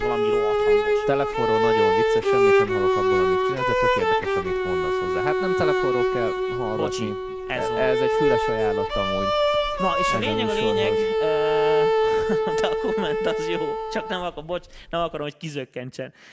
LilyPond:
\new Staff \with { instrumentName = "violin" } { \time 4/4 \tempo 4 = 135 gis'2. a'4~ | a'4 g'4 fis'2 | b'4 a'8 g'8 fis'2~ | fis'1~ |
fis'4 a'2. | d''2 cis''4 a'4~ | a'1~ | a'1 | }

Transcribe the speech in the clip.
valami rohadt hangos. Telefonról nagyon vicces, semmit nem hallok abból, amit csinálsz, de tök érdekes, amit mondasz hozzá. Hát nem telefonról kell hallgatni. Bocsi, ez van. Ez egy füles ajánlat amúgy. Na, és a Ez a lényeg a lényeg, de a komment az jó, csak nem, akar, bocs, nem akarom, hogy kizökkentsen.